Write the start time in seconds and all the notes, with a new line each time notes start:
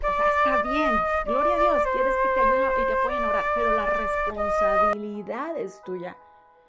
0.02 D5
0.63 D#5
1.25 D5
1.84 C5
3.08 D5
4.36 D#5